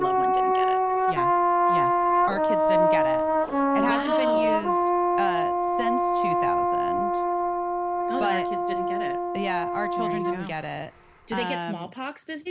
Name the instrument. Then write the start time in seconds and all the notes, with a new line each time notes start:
trombone
0.00 F#4
1.15 F4
2.31 D#4
3.48 C#4
4.05 D#4
4.63 F4